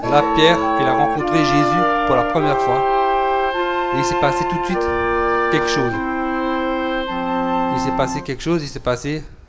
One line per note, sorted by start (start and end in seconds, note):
0.00 1.18 A3
0.00 1.16 E4
0.00 1.18 C#5
0.00 0.59 A5
0.60 1.19 G5
1.16 2.37 D4
1.16 1.75 F4
1.16 2.36 D5
1.16 2.37 F5
1.76 2.35 A#4
2.36 3.53 E4
2.36 3.53 G4
2.36 4.73 C5
2.36 3.52 G5
3.52 5.88 F4
3.52 4.71 F4
3.52 4.68 A5
4.68 5.89 A#3
4.68 5.91 D5
4.68 7.04 G5
5.89 7.07 C4
5.89 7.06 E4
5.89 8.27 C5
7.06 8.26 F3
7.06 8.23 C4
7.06 8.24 A5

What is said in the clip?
Là, Pierre, il a rencontré Jésus pour la première fois. Et il s'est passé tout de suite quelque chose. Il s'est passé quelque chose, il s'est passé